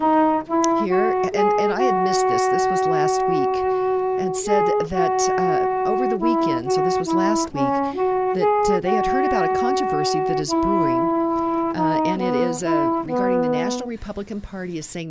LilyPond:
\new Staff \with { instrumentName = "saxophone" } { \time 4/4 \tempo 4 = 138 dis'4 e'4 fis'4 gis'4 | fis'1~ | fis'2~ fis'16 gis'4 fis'8.~ | fis'2~ fis'16 e'4 fis'8.~ |
fis'16 e'4 cis'4 fis'4 gis'8.~ | gis'16 fis'2.~ fis'8. | e'2. dis'4 | b4 e'4 b2 | }